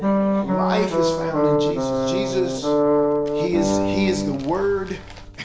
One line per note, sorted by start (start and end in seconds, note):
0.00 0.43 G3
0.47 0.89 F#3
0.89 1.32 E3
1.32 1.73 D3
1.73 2.60 C3
2.60 3.47 D3
3.51 4.38 G2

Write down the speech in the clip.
Amen. Life is found in Jesus. Jesus, He is He is the Word.